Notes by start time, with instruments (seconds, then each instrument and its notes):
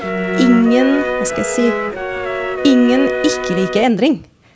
0.00 cello F#3, viola F#4, clarinet A#4, trumpet E5
0.64 cello B3, clarinet B4, trumpet D#5
1.28 cello A#3, viola G#4, trumpet E5
1.58 cello G#3
1.92 cello A#3, viola F#4, clarinet C#5, trumpet F#5
2.25 trumpet E5
2.56 cello B3, clarinet B4, trumpet D#5